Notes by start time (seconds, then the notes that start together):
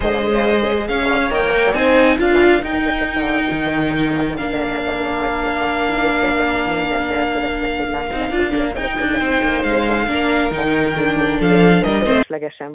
0.00 G#3 G#4 C5 D#5
0.87 C#4 C#5 F5
1.29 A#3 A#4 G5
1.73 C4 D#4 C5 G#5
2.18 D4 F4 A#4 F5
2.61 D#4 G5
3.51 D#3
4.36 A#3 D4 F5
8.10 C4 D#4
8.30 D4 F4
8.50 A#3 D4
8.75 D#4 G5
8.99 D4
9.19 C4 C5
9.42 A#3
9.63 G#3 F5
10.07 A#3 D4 A#4
10.50 D#3 D#4 G5
10.96 D4
11.39 F3 A4 F5
11.80 G3 A#4 D#5
12.05 A3 C4 C5